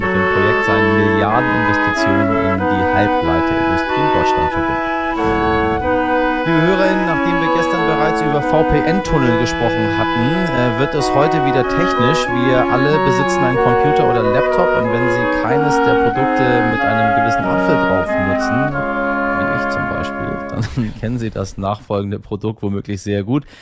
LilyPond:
<<
  \new Staff \with { instrumentName = "flute" } { \time 4/4 \tempo 4 = 93 cis''2 b'4 e''4 | fis''4 gis''4 a''4 gis''4 | fis''2 gis''2 | fis''2 gis''2~ |
gis''4 fis''4 gis''2 | ais''8 gis''8 fis''4 dis''4 cis''4 | fis''2 f''4 dis''4~ | dis''4 cis''2. | }
  \new Staff \with { instrumentName = "oboe" } { \time 4/4 a'2 gis'4. e'8 | b'1 | cis''4 b'2 cis''4~ | cis''4 b'2.~ |
b'2 dis''4 cis''4~ | cis''2 b'8 ais'8 gis'4 | ais'4 gis'2 ais'4 | gis'8 fis'8 f'2. | }
  \new Staff \with { instrumentName = "clarinet" } { \time 4/4 fis'4 e'4 dis'4 e'8 a'8 | dis'4 e'4 fis'4 e'4~ | e'4 dis'4 e'2~ | e'4 dis'4 e'2~ |
e'4 fis'2 f'4 | fis'8 f'8 fis'2 f'8 dis'8 | cis'4 dis'4 cis'2 | c'4 gis2. | }
  \new Staff \with { instrumentName = "bassoon" } { \time 4/4 fis8 gis8 a4 gis4 cis'4 | b4 e'4 dis'4 e'4 | a4 b4 e'8 dis'8 cis'8 b8 | a4 b4 e2 |
e'4 dis'4 cis'8 b8 cis'4 | fis4 ais4 b2 | ais4 c'4 cis'4 fis4 | gis4 cis2. | }
>>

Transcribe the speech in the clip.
Mit dem Projekt seien Milliardeninvestitionen in die Halbleiterindustrie in Deutschland verbunden. Liebe HörerInnen, nachdem wir gestern bereits über VPN-Tunnel gesprochen hatten, äh, wird es heute wieder technisch. Wir alle besitzen einen Computer oder Laptop und wenn Sie keines der Produkte mit einem gewissen Apfel drauf nutzen, wie ich zum Beispiel, dann kennen Sie das nachfolgende Produkt womöglich sehr gut,